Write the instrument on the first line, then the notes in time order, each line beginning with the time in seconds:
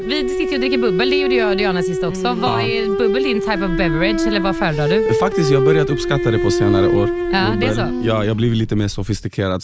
viola
0.00 F#4
2.36 G4
3.52 E4
4.72 A4
5.30 G4
5.87 F4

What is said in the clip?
Vi sitter och dricker bubbel. Det gjorde jag och Diana sist också. Mm. Vad är bubbel din type of beverage eller vad föredrar du? Faktiskt, jag har börjat uppskatta det på senare år. Ja, det är så. Mm. Ja, jag har blivit lite mer sofistikerad.